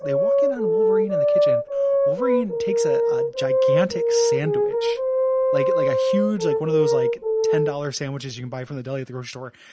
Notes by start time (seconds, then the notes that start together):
0.00 C#5
0.56 A4
1.09 D5
1.67 C#5
2.17 B4
2.49 A#4
3.34 C5
3.90 A#4
4.42 G#4
4.70 A#4
4.96 C5
6.38 A4
6.63 A#4
7.21 A4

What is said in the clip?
They walk in on Wolverine in the kitchen. Wolverine takes a, a gigantic sandwich, like like a huge like one of those like ten dollar sandwiches you can buy from the deli at the grocery store.